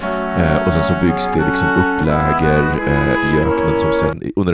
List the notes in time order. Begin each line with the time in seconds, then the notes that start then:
0.00 F#3 A3 C#4 F#4
1.04 B3 G#4
1.37 C#4 F#4 A4
2.03 G#3 B3 E4 B4
2.41 F#4
2.77 E4 G#4
3.43 A#3 C#4 C#5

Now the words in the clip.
Eh, och sen så byggs det liksom upp läger eh, i öknen som sen, under